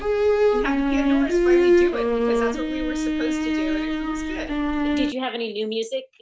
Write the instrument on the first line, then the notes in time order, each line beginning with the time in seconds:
viola
0.00 G#4
0.64 C#4
1.29 F4
1.92 A#3
2.54 D#4
4.48 D4